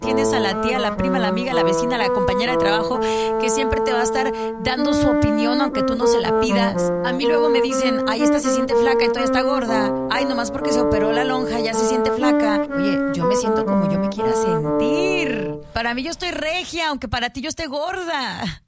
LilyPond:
\new Staff \with { instrumentName = "bassoon" } { \time 4/4 \tempo 4 = 123 a,4 a8 gis8 fis4 e4 | b4 e4 a2~ | a4.~ a16 d'2 c'16~ | c'16 ais8 a8 g8 f4 ais4 c'16~ |
c'8. d'8 c'8 ais4 c'4 c16~ | c8. cis4 d2~ d16 | a4 d'4 cis'4 b8 a8 | g4 a4 d2 | }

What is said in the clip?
tienes a la tía, la prima, la amiga, la vecina, la compañera de trabajo, que siempre te va a estar dando su opinión, aunque tú no se la pidas. A mí luego me dicen, ay, esta se siente flaca y todavía está gorda. Ay, nomás porque se operó la lonja, ya se siente flaca. Oye, yo me siento como yo me quiera sentir. Para mí yo estoy regia, aunque para ti yo esté gorda.